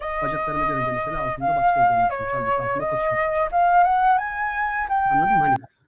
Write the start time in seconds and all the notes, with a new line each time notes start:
0.00 D#5
1.40 F5
2.10 C#5
2.79 D#5
3.51 F5
3.83 F#5
4.17 G#5
4.88 G5